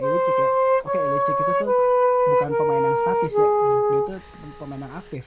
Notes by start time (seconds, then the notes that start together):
0.00 C5
0.84 C#5
1.64 B4
2.47 A#4
3.29 G#4